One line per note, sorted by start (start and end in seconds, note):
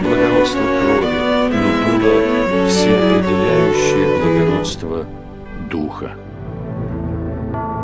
0.00 0.54 B3
0.00 0.49 D4
0.00 1.51 F#4
0.00 0.53 B4
0.51 1.02 A#3
0.51 1.00 C#4
0.51 1.01 C#5
1.01 1.50 B3
1.01 2.00 B3
1.01 1.50 D5
1.50 1.99 G#3
1.50 2.49 E4
1.50 2.00 E5
2.00 2.23 A3
2.00 2.46 A3
2.00 2.74 C#5
2.23 2.48 B3
2.46 3.44 F#3
2.46 2.74 C#4
2.46 2.98 A4
2.74 2.99 D4
2.74 3.21 D5
2.98 3.23 E4
2.98 3.23 G#4
3.21 4.21 F#4
3.21 4.19 A4
3.21 3.70 C#5
3.48 3.70 E3
3.70 4.19 D3
3.70 4.71 B4
4.19 4.68 E3
4.19 4.45 E4
4.19 4.68 G#4
4.46 4.71 D4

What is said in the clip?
благородства крови, но было всеопределяющее благородство духа.